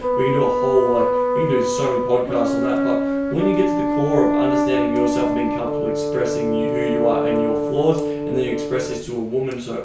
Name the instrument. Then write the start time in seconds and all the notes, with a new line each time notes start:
bassoon
0.00 B3
2.25 C#4
3.37 D4
5.61 D3